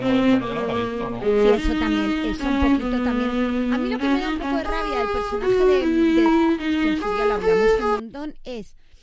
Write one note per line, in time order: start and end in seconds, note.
0.01 0.40 C4
0.40 1.20 A#3
1.21 1.57 G#3
1.57 2.37 D#4
2.39 2.79 C#4
2.80 3.99 B3
3.99 4.19 C#4
4.19 4.39 D#4
4.41 4.61 C#4
4.64 5.42 G#4
5.42 5.81 F#4
5.81 6.59 E4
6.59 6.99 D#4
7.01 7.41 G#4
7.42 7.80 A4
7.80 8.00 G#4